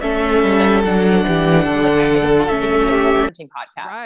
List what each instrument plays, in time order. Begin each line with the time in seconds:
0.00 cello A3, viola C#4, violin A4 E5
0.43 cello G3
0.83 cello F#3, viola D4, violin F#5
1.27 cello E3, violin G4
1.64 cello D3, violin A4
2.47 cello A3, viola C#4, violin E5
2.89 violin G4